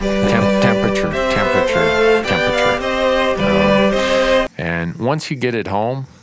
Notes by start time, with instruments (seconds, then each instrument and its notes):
0.00 cello G3, viola G4, violin B4 D5
1.11 cello C4, violin C5 E5
1.40 cello B3
1.66 cello A3, viola A4, violin F5
2.23 cello B3, viola G4, violin D5 G5
2.52 violin F5
2.79 cello C4, violin C5 D#5
3.36 cello G3, violin B4 D5
3.90 cello C4, violin C5 D#5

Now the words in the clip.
Temp- temperature, temperature, temperature. Um, and once you get it home,